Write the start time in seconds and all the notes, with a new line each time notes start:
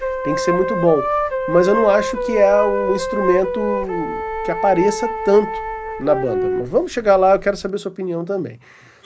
0.00 C5
0.86 D5
1.29 C5
2.13 B4
2.98 C5
3.42 B4
3.88 A4
6.04 G4
6.24 F#4